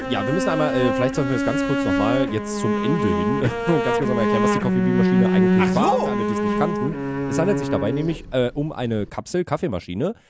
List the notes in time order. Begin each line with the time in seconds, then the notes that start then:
0.00 C4
1.13 C#4
2.28 G#3
3.46 A#3
4.03 G#3
4.61 F#3
5.76 G#3
6.92 C#3